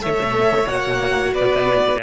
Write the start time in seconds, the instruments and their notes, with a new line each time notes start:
0.00 cello A3, viola A4, violin C#5 E5
0.66 cello A#3, viola F#4, violin F#5
1.32 cello B3, violin B4 D5